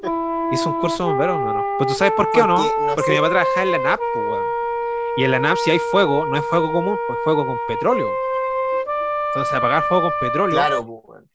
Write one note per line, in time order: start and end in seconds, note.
0.00 0.98 E4
1.00 1.97 G4
1.97 2.96 A4
2.98 3.96 C5
3.97 7.87 A#4
7.87 8.85 C5
8.85 10.82 D5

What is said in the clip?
Hizo un curso de bombero, no, no. Pues tú sabes por qué o no. Porque, no Porque sé. mi papá trabajaba en la NAP, pues, weón. Y en la NAP, si hay fuego, no es fuego común, pues fuego con petróleo. Entonces, apagar fuego con petróleo Claro, pues, weón.